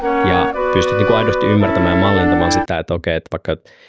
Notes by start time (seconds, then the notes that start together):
0.00 A#3 C#4 C#5 F#5
0.52 B3 F#4 B4 D5
1.57 C#4 E4 A4 E5
2.12 D4 F#5
2.38 E4 G5